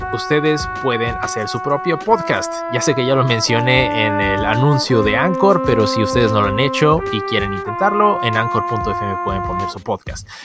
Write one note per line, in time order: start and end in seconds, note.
0.00 2.08 F#4
2.08 3.47 E4
3.47 4.87 D4
4.87 6.97 C4
6.97 7.66 G4
7.66 9.75 F4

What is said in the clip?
Ustedes pueden hacer su propio podcast. Ya sé que ya lo mencioné en el anuncio de Anchor, pero si ustedes no lo han hecho y quieren intentarlo, en anchor.fm pueden poner su podcast.